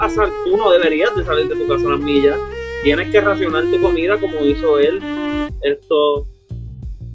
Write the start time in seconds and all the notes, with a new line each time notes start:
0.01 E4
0.25 G#4
0.52 A4
0.75 D#4
0.98 G#4
1.26 F#4
1.50 F4
2.01 G#4
2.51 A#4
3.00 D#4
3.51 F4
3.98 D#4
5.01 D4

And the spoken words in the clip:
a sal, tú no deberías de salir de tu casa a las millas. Tienes que racionar tu comida como hizo él. Esto,